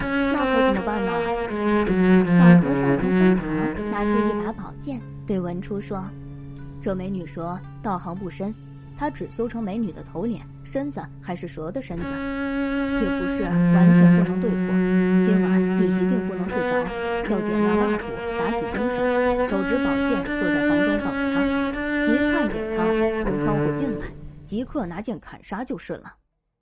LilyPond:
\new Staff \with { instrumentName = "cello" } { \time 4/4 \tempo 4 = 80 cis'8 c'8 ais4 gis8 fis8 f8 cis8 | fis8 dis8 gis4 cis2~ | cis1~ | cis1 |
cis'2 f4 fis4~ | fis2 b8 ais8 gis4 | ais4 b4 cis'4 d'4 | cis'4 d'4 a4 d4 | }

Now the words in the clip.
那可怎么办呢？”老和尚从僧堂拿出一把宝剑，对文初说。这美女蛇道行不深，她只修成美女的头脸，身子还是蛇的身子，也不是完全不能对付。今晚你一定不能睡着，要点亮蜡烛，打起精神，手执宝剑坐在房中等他。一看见他从窗户进来，即刻拿剑砍杀就是了。